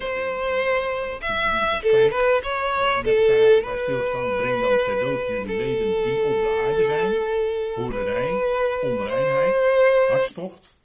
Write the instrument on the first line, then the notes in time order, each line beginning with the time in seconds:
violin
0.00 C5
1.21 E5
1.82 A4
2.11 B4
2.43 C#5
3.04 A4
3.63 B4
5.47 A4
7.91 B4
9.08 C5